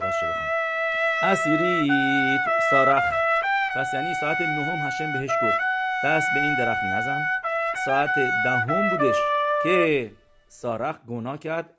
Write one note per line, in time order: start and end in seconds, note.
0.00 1.86 E5
1.88 2.46 F#5
2.46 2.92 E5
2.96 3.11 F5
3.11 3.42 E5
3.42 3.70 G5
3.70 5.24 F#5
5.27 5.58 E5
5.59 7.43 F#5
7.43 7.74 E5
7.74 7.88 F#5
7.88 8.04 G5
8.05 8.67 F#5
8.68 8.98 E5
8.98 9.91 D5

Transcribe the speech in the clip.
راست چه بخواین. اسیریت سارخ. پس یعنی ساعت نهم هشم بهش گفت. دست به این درخت نزن. ساعت دهم بودش که سارخ گناه کرد.